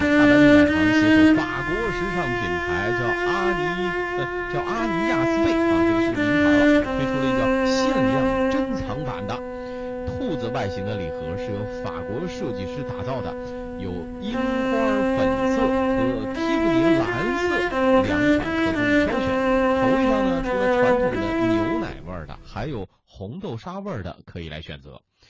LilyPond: \new Staff \with { instrumentName = "cello" } { \time 4/4 \tempo 4 = 88 d'4 dis'4 f'2~ | f'2. e'4~ | e'4 d'4 c'2~ | c'4 b2.~ |
b1~ | b4 c'2. | e'4 f'4 c'8 d'8 e'8 d'8 | c'2 b4 e'4 | }